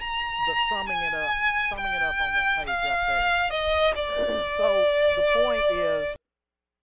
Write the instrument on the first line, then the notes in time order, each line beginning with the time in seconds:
violin
0.00 A#5
0.86 G#5
1.76 G5
2.66 F5
3.50 D#5
3.95 D5